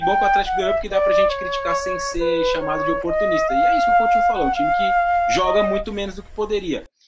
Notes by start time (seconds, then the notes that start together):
0.00 G5
0.44 F#5
0.60 E5
0.90 D5
1.28 C#5
2.19 B4
2.60 C#5
3.06 D#5
3.48 F5
4.33 F#5
4.54 F5
5.42 D#5